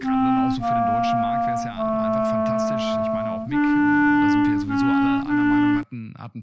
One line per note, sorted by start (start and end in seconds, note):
0.00 0.57 C4
0.57 1.74 A#3
1.74 3.49 A3
3.49 4.65 D4
4.65 5.23 C#4
5.25 5.83 D4